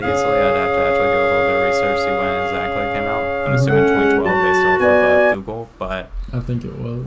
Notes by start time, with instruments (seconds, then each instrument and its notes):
0.00 tuba C#4, clarinet G#4, horn C#5, trumpet F5
3.66 tuba A3, clarinet C#4, trumpet F#5
3.94 tuba G#3
4.22 tuba F#3, clarinet F#4, trumpet A5
4.79 tuba B3, horn D5, trumpet G#5